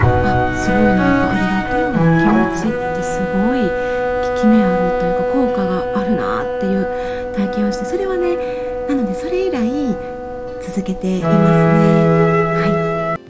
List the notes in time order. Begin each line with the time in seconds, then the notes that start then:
0.00 B2 D#4 B4 F#5
0.65 B3
0.97 C#4
1.33 D#4
1.66 B3
1.94 E3 E4 G#5
2.31 F#3
2.64 B3 D#4 F#5
11.21 E3 G#4 E5